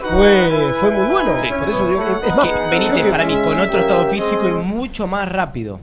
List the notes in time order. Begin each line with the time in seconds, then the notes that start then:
0.00 D#4 F#4 B4 F#5
0.49 E4 G#5
1.23 D#4
1.48 C#4 C#5
1.69 B3
1.95 A3 F#5
2.20 B3 D#4 B4
2.45 G#4
2.69 C4 A4
2.93 G#4
3.17 G#3 C#4 E5
3.67 C#3 A#3 G4
4.16 G#3 C4 G#4 D#5